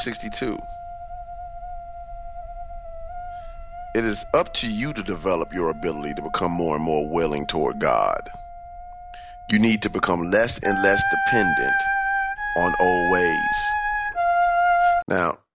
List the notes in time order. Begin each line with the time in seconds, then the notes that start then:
0.00 F5
10.63 G5
12.36 G#5
14.14 F5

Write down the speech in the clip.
62. It is up to you to develop your ability to become more and more willing toward God. You need to become less and less dependent on old ways. Now,